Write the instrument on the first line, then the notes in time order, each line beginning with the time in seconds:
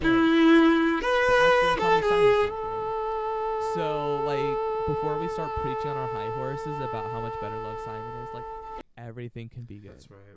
violin
0.02 E4
1.01 B4
1.78 A4
2.02 G#4
2.49 A4